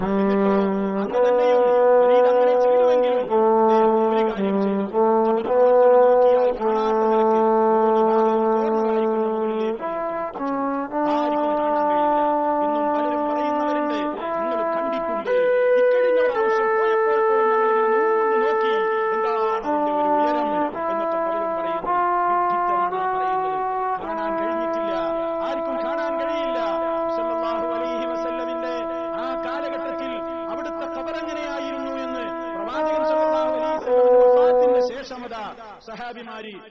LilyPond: \new Staff \with { instrumentName = "trombone" } { \time 4/4 \tempo 4 = 55 g4 b2 a4 | g8 a8 b4 a2~ | a4 e'8 cis'8 d'2~ | d'4 e'4 b'4 a'4~ |
a'2 d'4 e'4 | f'4 fis'4 e'2~ | e'1~ | e'2 dis'4 b4 | }